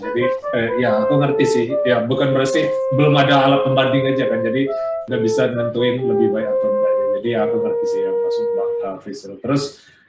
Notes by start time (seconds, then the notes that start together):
0.01 B4
0.20 C5
0.43 D5
0.66 B4
0.84 C5
1.26 A4
1.68 D5
2.11 C5
4.66 E5
5.09 A4
5.54 D5
5.76 B4
5.97 G4
6.38 C5
7.23 A#4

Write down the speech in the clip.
Jadi eh, ya aku ngerti sih. Ya bukan berarti belum ada alat pembanding aja kan. Jadi udah bisa nentuin lebih baik atau enggak ya. Jadi ya aku ngerti sih yang masuk Mbak uh, Terus